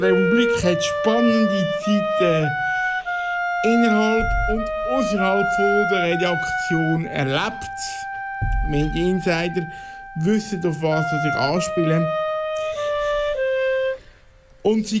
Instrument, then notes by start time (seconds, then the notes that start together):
clarinet
0.00 A#4
0.61 D5
1.81 D#5
2.42 F#5
3.04 F5
4.55 D#5
5.16 F5
6.09 F#5
6.98 G5
10.90 F5
11.53 D#5
12.75 D5
13.35 C5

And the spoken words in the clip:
Republik hat spannende Zeiten innerhalb und außerhalb der Redaktion erlebt. Die Insider wissen, auf was sie sich anspielen. Und sie